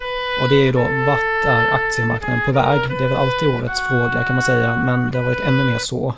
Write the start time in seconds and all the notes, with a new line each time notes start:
0.00 B4
0.75 A4
2.21 G#4
2.53 A#4
2.89 B4
3.66 F#4
5.12 B4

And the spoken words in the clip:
Och det är ju då vart är aktiemarknaden på väg? Det är väl alltid årets fråga kan man säga men det har varit ännu mer så.